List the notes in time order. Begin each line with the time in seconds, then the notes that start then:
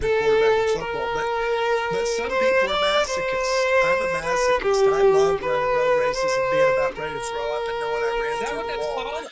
0.02 A4
0.79 A#4
2.29 C5
2.67 D5
3.06 C5
4.22 B4
4.62 G4
5.41 B4
6.14 C5
6.95 A#4